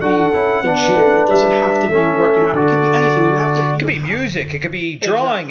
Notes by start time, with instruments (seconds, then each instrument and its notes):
0.00 tuba D4, trombone F#4, horn A4, trumpet F#5
0.32 tuba C#4, trombone E4
0.62 tuba B3, trombone D4, horn B4
0.95 tuba A3
1.27 tuba G3, trumpet E5
1.88 tuba A3, trombone C#4, horn A4
2.52 tuba D3, trombone F#4, trumpet D5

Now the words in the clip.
be the gym. It doesn't have to be working out. It could be anything. You have to. It could be music. It could be drawing.